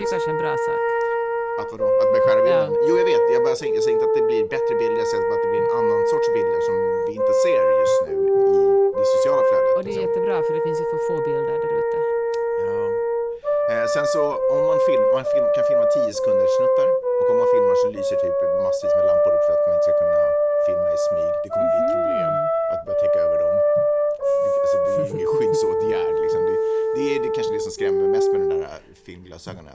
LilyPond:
\new Staff \with { instrumentName = "horn" } { \time 4/4 \tempo 4 = 67 ais'2 c''4 ais'4 | a'4 ais'2. | c''4 g'4 c''4 ais'4~ | ais'2. d''4 |
c''4 d''4 c''4 b'4 | cis''4 d''2. | e''4. d''4. cis''4 | a'2. g'4 | }